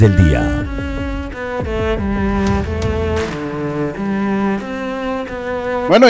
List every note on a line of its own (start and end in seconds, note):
0.02 0.65 D4
0.65 1.31 C#4
1.33 1.65 B3
1.65 1.98 A3
1.98 2.64 G3
2.65 3.28 A3
3.28 3.94 D3
3.97 4.60 G3
4.60 5.26 C4
5.28 5.93 B3